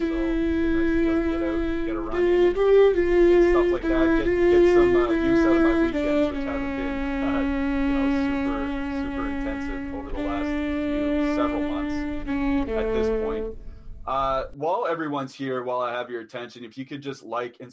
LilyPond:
\new Staff \with { instrumentName = "viola" } { \time 4/4 \tempo 4 = 142 e'1~ | e'4 f'4 g'4 f'4~ | f'4 e'4 f'2 | e'2 d'4 cis'4~ |
cis'1~ | cis'1 | d'1~ | d'4 cis'4 a2 | }